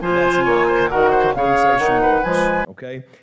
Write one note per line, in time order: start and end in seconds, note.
0.00 0.45 F3
0.00 0.90 F4
0.00 0.44 C5
0.00 0.89 G#5
0.44 0.89 A#3
0.44 0.66 C#5
0.67 0.89 C5
0.89 1.34 D#3
0.89 1.34 F#4
0.89 1.10 A#4
0.89 1.33 F#5
1.10 1.32 C5
1.34 1.78 C#3
1.34 1.80 G#4
1.34 2.01 C#5
1.34 1.78 F5
1.78 2.22 D#3
1.78 2.22 D#4
1.78 2.22 F#5
2.01 2.65 B4
2.22 2.65 F3
2.22 2.65 G#3
2.22 2.65 G#5